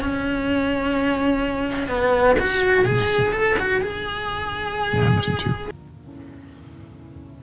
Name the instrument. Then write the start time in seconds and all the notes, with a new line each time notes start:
cello
0.00 C#4
1.88 B3
2.39 F#4
2.84 G#4
3.32 A4
3.59 F#4
3.81 G#4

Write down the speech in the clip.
I just really miss him. Yeah, I miss him too.